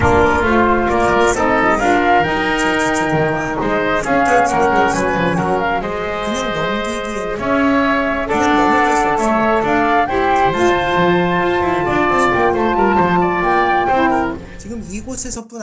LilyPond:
<<
  \new Staff \with { instrumentName = "flute" } { \time 4/4 \tempo 4 = 134 ais'4 c''4 d''4 dis''4 | f''4 g''2. | dis''4 f''4 fis''4 gis''4 | fis''8 f''8 dis''2.~ |
dis''8 e''2 fis''4.~ | fis''8 e''4 f''4 g''4 a''8~ | a''2.~ a''8 g''8 | a''2 g''2 | }
  \new Staff \with { instrumentName = "oboe" } { \time 4/4 f'2 ais'4 a'4 | ais'1 | c''4 gis'4 ais'4 b'4 | ais'4 c''2.~ |
c''8 cis''2 d''4.~ | d''8 cis''4 d''4 c''4.~ | c''2~ c''8 d''4. | c''8 ais'8 c''8 d''4. c''8 ais'8 | }
  \new Staff \with { instrumentName = "saxophone" } { \time 4/4 d'4 f'2 dis'4 | f'4 dis'2.~ | dis'4 cis'2.~ | cis'4 gis'2.~ |
gis'2~ gis'8 a'4.~ | a'2~ a'8 g'4 f'8~ | f'1~ | f'2. e'4 | }
  \new Staff \with { instrumentName = "double bass" } { \time 4/4 ais4 a4 ais4 c'4 | d'4 dis'2 dis4 | gis4 cis'8 b8 ais8 gis8 fis8 f8 | fis4 gis2.~ |
gis8 cis'2 d'4.~ | d'8 a4 d'4 e'4 f'8~ | f'8 f4 f'8 e'8 d'8 c'8 ais8 | a8 g8 f4 ais4 c'4 | }
>>